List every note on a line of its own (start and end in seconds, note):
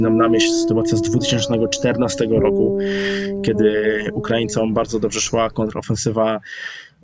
0.00 1.17 E4
1.17 2.35 C#4
2.35 3.52 G3
3.52 4.70 G#3